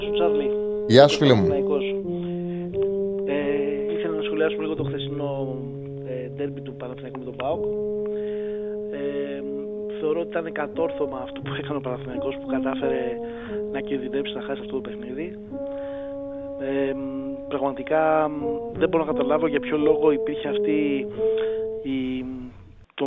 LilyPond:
\new Staff \with { instrumentName = "tuba" } { \time 4/4 \tempo 4 = 88 gis2 g4 f4 | g4 gis2 cis4~ | cis2. gis4~ | gis2.~ gis8. cis'16~ |
cis'8. cis4 cis'8 c'8 ais4 gis16~ | gis2~ gis8. cis'4~ cis'16~ | cis'2. ais8 fis8 | b4 a4 gis4 a4 | }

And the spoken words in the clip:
σου Τσάρλι. Γεια σου φίλε μου. Παναθηναϊκός. Ε, ήθελα να σχολιάσουμε λίγο το χθεσινό ε, ντέρμπι του Παναθηναϊκού με τον ΠΑΟΚ. Ε, θεωρώ ότι ήταν κατόρθωμα αυτό που έκανε ο Παναθηναϊκός που κατάφερε να κινδυνεύσει να χάσει αυτό το παιχνίδι. Ε, πραγματικά μ, δεν μπορώ να καταλάβω για ποιο λόγο υπήρχε αυτή η, το